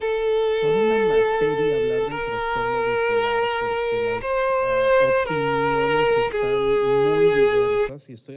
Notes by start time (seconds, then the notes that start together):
0.00 A4
2.10 A#4
4.21 C5
5.25 A#4
6.31 G#4